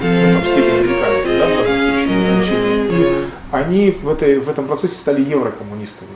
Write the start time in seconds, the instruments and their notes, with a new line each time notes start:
0.00 cello F3, viola C4, violin A4 F5
0.40 cello A3, viola F4, violin C5
0.83 cello A#3, violin A#4 C#5
1.06 viola F#4
1.23 cello C4, viola F4, violin G#4 D#5
1.43 viola D#4
1.65 viola C#4, cello C#4, violin F5
2.05 cello F#3, violin A#4 D#5
2.25 viola C4
2.38 viola A#3
2.46 cello G#3, viola C4, violin G#4
2.89 cello C#3, viola F4, violin C#5